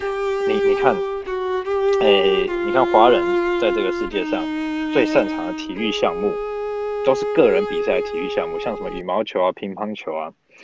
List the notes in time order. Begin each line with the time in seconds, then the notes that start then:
0.00 G4
1.26 F#4
1.65 G4
2.47 F4
4.11 D#4
5.76 G#4